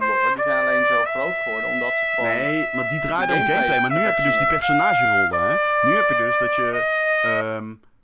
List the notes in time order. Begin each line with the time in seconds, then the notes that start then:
0.00 C5
0.37 D5
1.06 E5
3.20 G5
3.90 E5
4.61 F5
5.32 D5
6.72 D#5